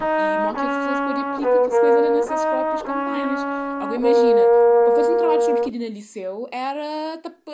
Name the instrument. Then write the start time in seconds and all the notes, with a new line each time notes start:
trombone
0.00 D#4
0.55 C#4
1.42 B3
1.69 A#3
2.27 D#4
2.85 C#4
3.99 A#3